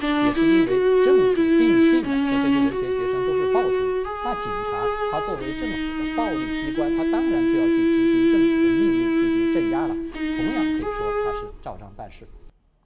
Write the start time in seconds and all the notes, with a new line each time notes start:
0.00 D4
0.35 E4
0.67 F#4
1.35 E4
2.03 C#4
2.71 F#4
4.04 G#4
5.40 D#4
6.74 E4
10.14 D#4
10.81 G#4